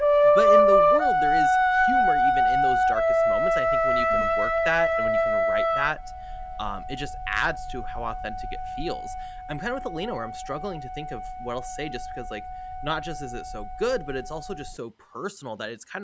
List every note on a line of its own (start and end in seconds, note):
0.00 0.98 D5
0.98 2.94 F#5
2.94 5.88 E5
5.88 14.74 F#5